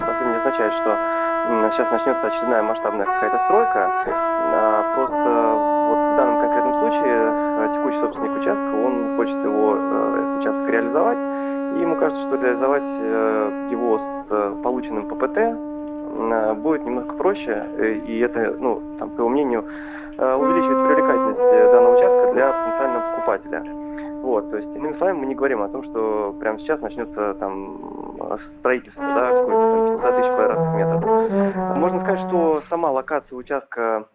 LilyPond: \new Staff \with { instrumentName = "trombone" } { \time 4/4 \tempo 4 = 59 e'2. fis'4 | e'4 d'2. | cis'1~ | cis'2 d'2~ |
d'1 | c'4 b4 e'4 d'4~ | d'1~ | d'8 cis'16 b16 a8 b8 e8 a16 g16 fis4 | }